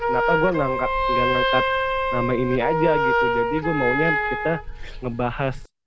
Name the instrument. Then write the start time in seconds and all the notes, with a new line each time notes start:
oboe
0.00 A#4
0.53 C5
2.59 A#4
3.62 G#4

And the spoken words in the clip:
Kenapa gua ngangkat nggak ngangkat nama ini aja gitu. Jadi gue maunya kita ngebahas